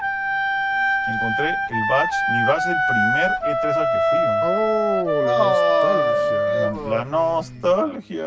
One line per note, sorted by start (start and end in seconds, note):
0.00 1.69 G5
1.71 2.10 A5
2.10 2.52 G5
2.55 3.40 F#5
3.40 5.05 E5
5.05 6.74 D5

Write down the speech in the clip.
Encontré el badge, mi badge del primer E3 al que fui. ¿no? Oh, la nostalgia. La, la nostalgia.